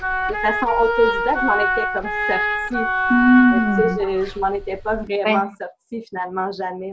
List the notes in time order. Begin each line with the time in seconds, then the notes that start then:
0.00 F#4
0.32 G#4
0.66 A#4
1.33 F#4
2.03 G#4
2.72 F#4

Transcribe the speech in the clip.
de façon autodidacte, je m'en étais comme sortie. Hmm. je, je m'en étais pas vraiment sortie finalement, jamais.